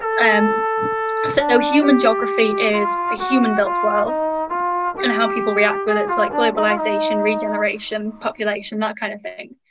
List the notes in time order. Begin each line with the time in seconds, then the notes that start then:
0.00 A4
1.38 D4
1.81 G4
2.73 F4
3.19 F#4
3.65 F4
4.06 D#4
4.49 F4
4.97 G4
5.87 G#4
6.08 F4
6.31 D4
6.56 D#4
6.68 F4
6.77 D#4